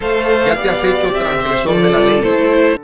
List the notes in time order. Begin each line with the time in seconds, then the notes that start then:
0.00 A3 A4 C5 F5
0.54 B3 G4 D5
1.11 C4 E5
1.39 C5
1.66 F3 F4 A4 D5
1.95 G3
2.23 A3 E4 C5